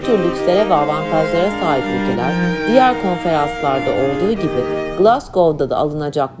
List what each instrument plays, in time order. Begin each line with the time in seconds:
0.00 cello C4, viola D#4, violin G4 D#5
0.37 cello A#3
0.72 cello G#3, violin C5 F5
1.44 viola D4, violin A#4
1.83 cello G3
2.17 cello F3, viola D#4, violin G5
2.55 cello D#3
2.92 cello A#3, violin F5
3.65 cello A#2, viola D4
3.98 violin G#4
4.34 cello D#3, viola A#3, violin G4 D#5